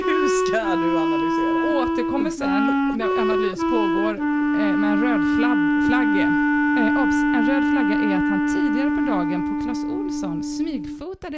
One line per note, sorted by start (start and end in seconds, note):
0.00 0.59 F#4
0.60 2.37 E4
2.37 2.96 C#4
2.98 3.55 F#4
3.55 4.14 E4
4.14 10.97 D4